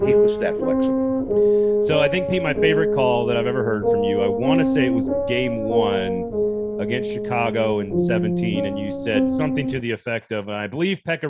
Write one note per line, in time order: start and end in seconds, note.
0.00 0.60 G#3
0.60 1.23 C4
1.28 1.90 G#3
1.90 2.53 C#4
2.55 3.81 G#3
3.82 4.42 A#3
4.42 5.05 C4
5.07 5.69 C#4
5.69 6.31 A#3
6.31 7.89 G#3
7.91 8.53 F3
8.53 9.12 C#4
9.12 9.76 C4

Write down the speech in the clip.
he was that flexible. so I think Pete, my favorite call that I've ever heard from you. I want to say it was Game One against Chicago in 17, and you said something to the effect of, "I believe Pekka